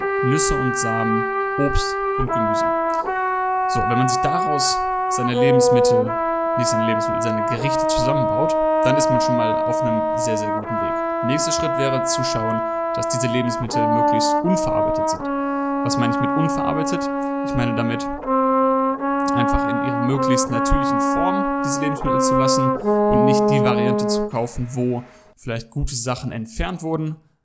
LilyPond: \new Staff \with { instrumentName = "trombone" } { \time 4/4 \tempo 4 = 79 g'2. e'4 | fis'2. b4 | e'2 dis'2~ | dis'2 e'2~ |
e'2 d'4 dis'4 | cis'1 | c'4 cis'4. c'8 cis'4~ | cis'4 c'4 gis2 | }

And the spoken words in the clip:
Nüsse und Samen, Obst und Gemüse. So, wenn man sich daraus seine Lebensmittel, nicht seine Lebensmittel, seine Gerichte zusammenbaut, dann ist man schon mal auf einem sehr, sehr guten Weg. Nächster Schritt wäre zu schauen, dass diese Lebensmittel möglichst unverarbeitet sind. Was meine ich mit unverarbeitet? Ich meine damit, einfach in ihrer möglichst natürlichen Form diese Lebensmittel zu lassen und nicht die Variante zu kaufen, wo vielleicht gute Sachen entfernt wurden